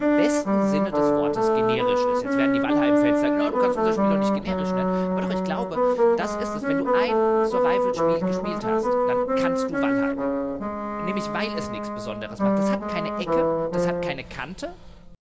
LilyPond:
\new Staff \with { instrumentName = "bassoon" } { \time 4/4 \tempo 4 = 136 d'4 g4 d4 a4 | b4 cis'4 d'2 | b8 a8 g4 fis2~ | fis4 b8 ais8 gis4 cis'8 b8 |
a4 b4 e8 fis8 gis8 a8 | b4 c'4 cis'4 cis4 | gis1 | g4 gis4 e4 f4 | }